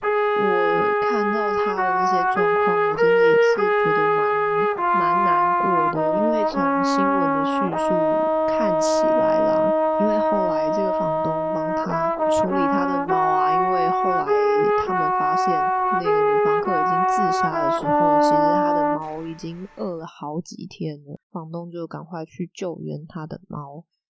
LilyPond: \new Staff \with { instrumentName = "trombone" } { \time 4/4 \tempo 4 = 101 gis'2. fis'4 | gis'4 ais'4 gis'2 | f'2 dis'4 cis'4~ | cis'4 dis'2.~ |
dis'1 | e'8 dis'8 cis'4 fis'2 | gis'4 fis'2 gis'4 | fis'4. e'8 d'2 | }